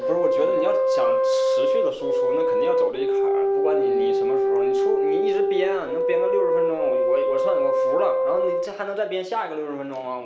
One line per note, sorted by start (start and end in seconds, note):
0.00 1.94 C5
1.98 2.92 B4
2.92 5.82 G4
5.85 6.76 B4
6.76 8.70 C5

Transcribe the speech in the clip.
不是，我觉得你要想持续的输出，那肯定要走这一坎儿。不管你你什么时候，你出你一直编，你能编个六十分钟，我我我算我服了。然后你这还能再编下一个六十分钟吗？